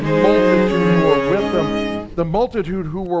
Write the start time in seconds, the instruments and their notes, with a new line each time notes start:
0.00 cello G#3, viola D#4, violin G#4 C5
0.37 cello F#3
0.66 cello F3, viola C#4, violin C#5
1.04 cello C#3
1.38 cello G#2, violin D#5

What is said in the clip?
multitude who were with him, the multitude who were